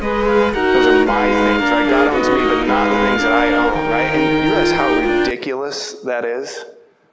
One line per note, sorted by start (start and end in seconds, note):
0.00 0.53 G#3
0.00 0.55 G#4
0.00 0.54 B4
0.00 0.25 D#5
0.25 0.52 F5
0.53 1.07 D#4
0.53 1.08 F#4
0.53 1.06 A#4
0.53 1.06 F#5
1.06 1.59 G#3
1.06 1.60 D#4
1.06 1.58 B4
1.06 2.12 F5
1.58 2.12 A#3
1.58 2.11 D4
1.58 1.85 A#4
1.86 2.11 G#4
2.11 2.38 B3
2.11 3.17 D#4
2.11 2.64 F#4
2.11 2.65 D#5
2.40 2.66 A#3
2.65 3.19 G#3
2.65 3.18 B4
2.65 3.73 F5
3.18 3.72 A#3
3.18 3.71 D4
3.18 5.31 A#4
3.72 4.77 D#3
3.72 4.51 D#4
3.72 5.31 G5
4.53 4.78 F4
4.77 5.04 D#4
4.77 5.02 G4
5.02 5.31 D4
5.02 5.28 F4